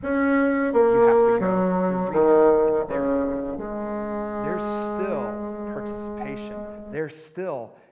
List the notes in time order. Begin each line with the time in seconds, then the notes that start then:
0.02 C#4
0.73 A#3
1.39 F#3
2.12 D#3
2.87 C#3
3.57 G#3